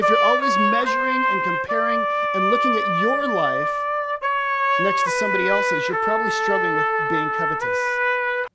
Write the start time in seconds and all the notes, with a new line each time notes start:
0.01 D5
0.40 C#5
0.85 C5
1.67 D5
4.21 C#5
5.06 B4
5.92 A4
7.60 B4